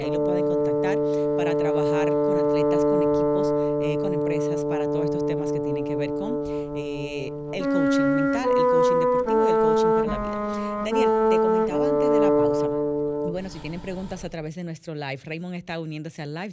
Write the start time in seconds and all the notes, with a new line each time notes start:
0.00 D3
7.58 C#4
8.41 B3
9.25 A3
10.05 G#3
10.89 A3
11.68 D3